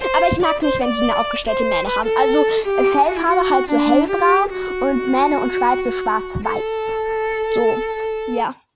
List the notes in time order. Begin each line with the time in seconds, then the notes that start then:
0.00 C5
0.40 D5
0.62 C5
0.81 D5
1.46 C5
1.85 B4
2.03 A4
2.63 G4
3.07 F#4
3.16 E4
3.28 F#4
3.68 D4
4.07 G4
4.49 F#4
6.44 A4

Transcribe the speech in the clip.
Aber ich mag nicht, wenn sie eine aufgestellte Mähne haben. Also äh, Fellfarbe halt so hellbraun und Mähne und Schweif so schwarz-weiß. So, ja.